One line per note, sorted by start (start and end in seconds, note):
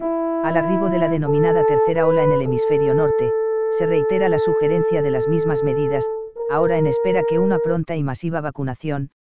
0.00 1.21 E4
1.24 1.94 A4
1.94 2.43 B4
2.44 6.35 A4
6.36 7.79 A#4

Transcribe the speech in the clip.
Al arribo de la denominada tercera ola en el hemisferio norte, se reitera la sugerencia de las mismas medidas, ahora en espera que una pronta y masiva vacunación,